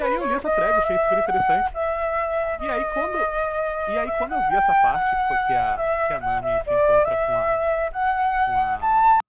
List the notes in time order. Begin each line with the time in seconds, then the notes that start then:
0.00 B4
0.19 C#5
0.44 D#5
0.84 E5
1.26 F#5
1.74 E5
2.58 D#5
4.06 E5
4.28 F#5
4.50 G5
4.92 F#5
5.76 E5
6.20 F#5
6.41 E5
6.66 D5
7.05 E5
7.92 F#5
8.81 A5